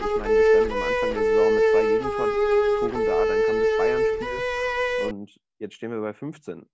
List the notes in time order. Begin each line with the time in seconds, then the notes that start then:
0.00 G#4
0.24 A4
0.69 B4
1.15 A4
2.01 G#4
2.94 A4
4.21 B4